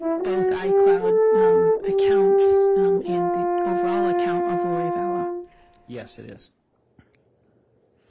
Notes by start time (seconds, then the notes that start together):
0.00 E4
0.19 F#4
0.60 G4
1.00 A4
1.82 G4
3.04 F4